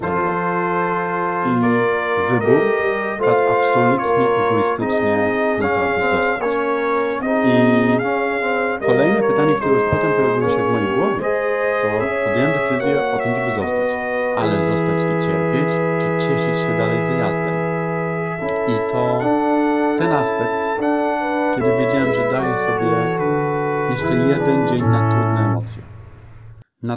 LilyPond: <<
  \new Staff \with { instrumentName = "trumpet" } { \time 4/4 \tempo 4 = 75 c''2 d''4 dis''4 | f''4 cis''4 dis''4 f''4 | cis''4 dis''4 f''4 dis''8 cis''8 | c''4 cis''4 dis''4 e''4 |
fis''8 e''8 dis''4 e''2~ | e''1 | fis''4 a''4 fis''4 e''4 | d''8 cis''8 b'2 a'4 | }
  \new Staff \with { instrumentName = "horn" } { \time 4/4 a'2 ais'2 | c''4 ais'4 gis'2 | ais'4 gis'2 ais'4 | gis'4. g'8 c''4 cis''4~ |
cis''4 b'2.~ | b'2. a'4~ | a'2~ a'8 b'8 cis''8 b'8 | a'2 gis'4 e'4 | }
  \new Staff \with { instrumentName = "trombone" } { \time 4/4 f'2. g'4 | f'2 dis'4 cis'8 c'8 | cis'4 dis'4 cis'8 c'8 ais4 | dis'4 cis'4 gis'2 |
fis'2 gis'2~ | gis'2. e'4 | d'4 e'4 d'4 e'4 | fis'2 e'8 d'8 cis'4 | }
  \new Staff \with { instrumentName = "tuba" } { \time 4/4 f2 ais4 a8 g8 | a4 ais4 c'4 cis'4 | ais4 c'4 cis'4 g4 | gis4 ais4 gis4 cis'4 |
ais4 b4 e2~ | e2. cis'4 | d'4 cis'4 d'4 a8 gis8 | fis8 e8 d4 e4 a,4 | }
>>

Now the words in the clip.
cały rok. I wybór padł absolutnie egoistycznie na to, aby zostać. I kolejne pytanie, które już potem pojawiło się w mojej głowie, to podjąłem decyzję o tym, żeby zostać. Ale zostać i cierpieć, czy cieszyć się dalej wyjazdem? I to ten aspekt, kiedy wiedziałem, że daję sobie jeszcze jeden dzień na trudne emocje. Na